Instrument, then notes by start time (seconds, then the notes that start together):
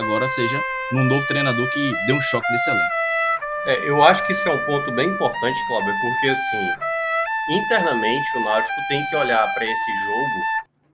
trumpet
0.00 C5
0.96 D5
1.91 E5
2.42 F5
2.89 E5
3.40 D5
5.33 A#5
5.80 A5
6.27 G5
6.80 E5
7.25 A5
8.68 G5
9.65 A5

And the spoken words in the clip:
agora seja num novo treinador que deu um choque nesse elenco. É, eu acho que isso é um ponto bem importante, Cláudio, porque assim, internamente o Náutico tem que olhar para esse jogo